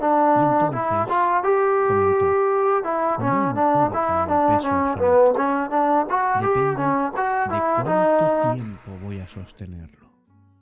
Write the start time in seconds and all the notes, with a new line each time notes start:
0.00 D4
0.72 E4
1.09 F4
1.43 G4
2.83 E4
3.19 C#4
3.55 D4
3.93 E4
4.28 D4
4.62 C#4
4.98 B3
5.36 C#4
5.70 D4
6.09 F#4
6.43 G4
6.76 C#4
7.16 F#4
7.49 E4
7.86 D#4